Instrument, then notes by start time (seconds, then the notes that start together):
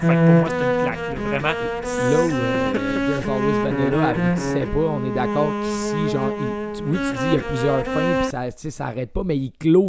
cello
0.01 E3
0.46 B3
0.93 A#3
1.17 G#3
1.40 A#3
1.83 B3
2.30 C4
2.75 C#4
3.24 G#3
3.70 C#3
3.91 D#3
4.16 F3
4.37 C#3
4.64 G#3
6.93 C#4
7.15 C4
7.40 A#3
7.85 C4